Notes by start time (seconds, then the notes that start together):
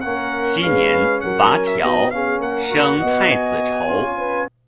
0.00 A#3 C#4 A#4 F#5
0.61 G#3 B4 F5
1.20 F#3 A#4 F#5
1.52 G#5
1.66 E5
1.82 B3 D#4 F#4 D#5
2.10 C#4 G#4 F5
2.39 A#3 A#4 F#5
2.70 F#4
2.99 B3 D#5
3.29 G#5
3.87 C#4 F4 C#5
4.18 B4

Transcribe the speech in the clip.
七年，伐条，生太子仇。